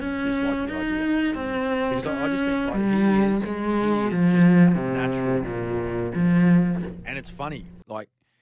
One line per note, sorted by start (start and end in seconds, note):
0.00 0.68 C#4
0.68 1.34 D#4
1.34 2.02 C4
2.05 2.72 C#4
2.72 3.40 G3
3.45 4.11 G#3
4.11 4.75 F3
4.75 5.43 C3
5.44 6.12 A#2
6.14 6.82 F3